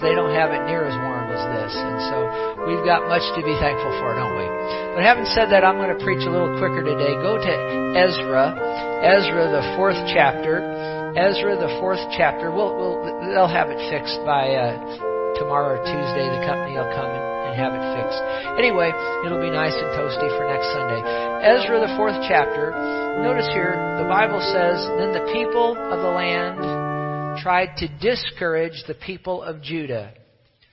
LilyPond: <<
  \new Staff \with { instrumentName = "trumpet" } { \time 4/4 \tempo 4 = 70 a'2. d''4 | c''2 b'4 c''4 | dis''2 f''4 g''4~ | g''4 f''2.~ |
f''2~ f''8 gis''4 g''8~ | g''4. f''4 e''4 f''8~ | f''8 g''2 f''4.~ | f''4 e''8 d''8 e''4 d''4 | }
  \new Staff \with { instrumentName = "horn" } { \time 4/4 e'2 a'4 b'4 | a'2 g'2~ | g'2 ais'2~ | ais'1~ |
ais'4. c''2 cis''8~ | cis''8 c''4 gis'8 ais'8 c''4.~ | c''8 d''4 c''8 ais'8 a'4.~ | a'1 | }
  \new Staff \with { instrumentName = "trombone" } { \time 4/4 c'8 d'8 e'8 d'8 e'4 f'4 | e'4 dis'4 d'4 c'4~ | c'2 d'2 | dis'4 d'2.~ |
d'4. f'2~ f'8~ | f'8 e'4 f'4 g'4 f'8~ | f'4 e'16 d'16 e'4. d'4~ | d'2 cis'4 fis'4 | }
  \new Staff \with { instrumentName = "tuba" } { \time 4/4 a8 b8 c'8 b8 c'8 a8 gis4 | a8 g8 fis4 g4 c4~ | c4 c'4 ais8 gis8 g8 f8 | dis4 ais2.~ |
ais4. a4 f4 ais8~ | ais8 c'8 cis'4. c'8 ais8 a8~ | a8 ais8 g8 c'8 a8 d'8 d8 e8 | f8 g8 a2 d4 | }
>>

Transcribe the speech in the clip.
They don't have it near as warm as this. And so we've got much to be thankful for, don't we? But having said that, I'm going to preach a little quicker today. Go to Ezra, Ezra, the fourth chapter. Ezra, the fourth chapter. We'll, we'll, they'll have it fixed by, uh, tomorrow or Tuesday, the company will come and, and have it fixed. Anyway, it'll be nice and toasty for next Sunday. Ezra, the fourth chapter. Notice here, the Bible says, Then the people of the land tried to discourage the people of Judah.